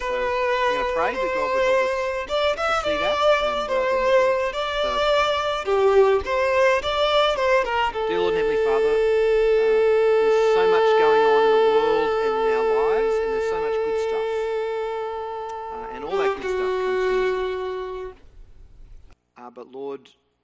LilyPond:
\new Staff \with { instrumentName = "violin" } { \time 4/4 \tempo 4 = 106 b'2 c''2 | d''8 e''8 d''4. c''4. | d''2 g'4 c''4 | d''4 c''8 ais'8 a'2~ |
a'1~ | a'1~ | a'1~ | a'8 g'8 fis'2. | }